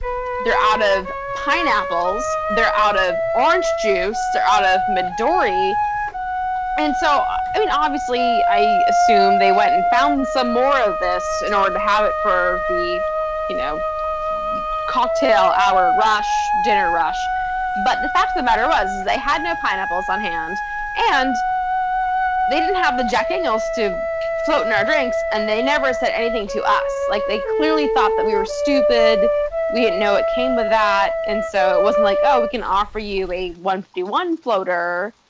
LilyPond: \new Staff \with { instrumentName = "flute" } { \time 4/4 \tempo 4 = 59 b'4 cis''4 dis''4 e''4 | fis''4 gis''4 fis''2 | f''2 dis''2~ | dis''2~ dis''8. e''8 fis''8 gis''16~ |
gis''8. fis''2 gis''4~ gis''16~ | gis''8. fis''2 e''4~ e''16~ | e''2 cis''4 a'4 | d''4 e''2 d''4 | }